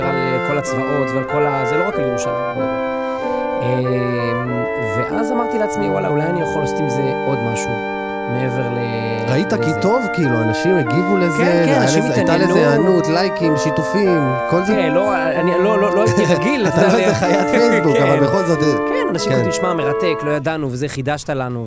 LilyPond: <<
  \new Staff \with { instrumentName = "trumpet" } { \time 4/4 \tempo 4 = 94 f''4 e''4 f''4 g''4~ | g''2 d''4 e''4 | fis''2 g''2~ | g''2. f''4 |
g''4 f''4 g''4 a''4 | ais''4 a''4 g''2 | a''2~ a''8 g''8 f''4 | e''8 d''4. e''4 cis''4 | }
  \new Staff \with { instrumentName = "horn" } { \time 4/4 c''2. d''4 | c''2 b'4 a'4~ | a'2 ais'2~ | ais'1~ |
ais'2. c''8 d''8 | dis''2 d''4 c''4~ | c''4. d''8 e''4 d''4 | cis''4 a'4 b'4 a'4 | }
  \new Staff \with { instrumentName = "trombone" } { \time 4/4 a'4 g'4 a'4 g'8 f'8 | e'4 d'4 g'8 f'8 e'4 | d'1~ | d'1 |
dis'4 f'4 dis'4. f'8 | g'4 c'4 f'4 e'4 | f'2 e'4 a'4~ | a'4 f'4 e'2 | }
  \new Staff \with { instrumentName = "tuba" } { \time 4/4 f4 c'4 a4 b4 | c'4 b2 cis'4 | d'4 d4 g2~ | g2. ais4 |
dis'4 d'4 dis'4 c'4 | g4 a4 ais4 c'4 | f4 f'4 cis'4 d'4 | a4 d'4 gis4 a4 | }
>>